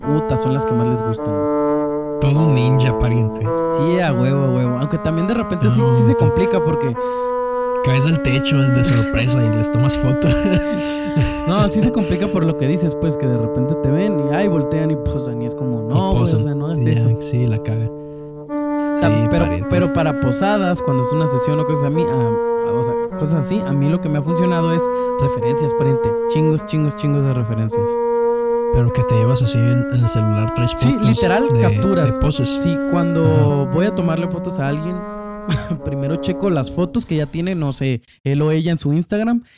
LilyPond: \new Staff \with { instrumentName = "bassoon" } { \time 4/4 \tempo 4 = 52 a4 d4 a,4 e8 fis8 | gis4 ais4 b4 cis'4 | d'2 d2~ | d1 |
d'4 cis'4 b4 ais4 | fis4 b4 ais4 gis4 | ais4 b8 cis'8 e'4 ais8 c'8 | cis'4 fis4 gis4 cis4 | }